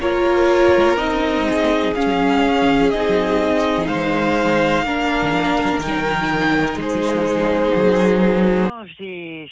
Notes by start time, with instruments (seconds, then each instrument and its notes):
0.00 cello A#3, viola F4, violin A#4 C#5
0.96 cello C4, viola D#4, violin D#5
1.49 violin G#4
1.94 viola C#4, cello C#4, violin F5
2.90 cello C4, viola D#4, violin D#5
3.86 cello G#3, violin C5 F5
4.83 cello A#3, viola D4, violin A#4
5.78 cello D#3, viola D#4, violin G5
6.75 cello G#3, violin C5
6.81 violin G#4
7.74 cello F#3